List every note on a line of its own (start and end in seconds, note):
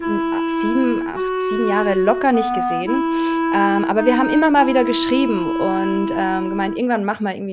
0.00 1.12 E4
1.13 2.26 F#4
2.30 2.84 B3
2.84 3.94 E4
3.94 4.50 D#4
4.55 6.80 E4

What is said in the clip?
sieben, acht, sieben Jahre locker nicht gesehen. Ähm, aber wir haben immer mal wieder geschrieben und ähm, gemeint, irgendwann machen wir irgendwie